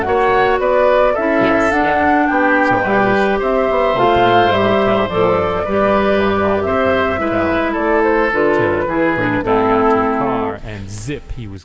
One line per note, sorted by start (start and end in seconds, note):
0.00 0.59 A#3
0.00 1.14 F#4
0.00 0.56 F#5
0.07 0.60 C#5
0.59 1.15 B3
0.59 1.13 B4
0.59 1.15 D5
1.13 1.71 C#4
1.13 1.71 E4
1.13 2.25 A4
1.13 1.70 E5
1.70 2.83 D4
1.70 2.28 D4
1.70 2.26 F#5
2.26 2.84 B3
2.26 2.83 G4
2.26 3.38 G5
2.83 3.40 G3
2.83 3.95 G4
2.83 3.39 B4
3.39 3.69 C4
3.39 5.63 C5
3.39 3.98 E5
3.70 3.95 B3
3.95 4.51 A3
3.95 4.52 F4
3.95 4.52 F5
4.51 5.07 G3
4.51 5.08 G4
4.51 5.08 E5
5.08 5.65 F3
5.08 5.66 A4
5.08 6.61 D5
5.64 6.63 G3
5.64 7.17 G4
5.64 6.62 B4
6.61 7.19 C4
6.61 7.20 C5
6.61 7.73 E5
7.17 7.75 G#3
7.17 8.29 E4
7.17 7.72 B4
7.72 8.31 A3
7.72 8.84 A4
7.72 8.02 D5
8.03 8.31 C5
8.31 8.86 D3
8.31 8.88 F4
8.31 9.45 B4
8.86 9.41 E3
8.86 9.16 E4
8.86 9.44 G#4
9.17 9.43 D4
9.41 10.54 A3
9.41 10.55 C4
9.41 10.56 E4
9.41 10.57 A4